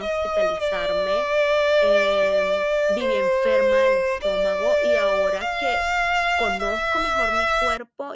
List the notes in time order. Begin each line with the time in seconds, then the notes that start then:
0.00 D#5
0.59 D5
2.99 C5
4.21 D5
5.40 F5
6.59 E5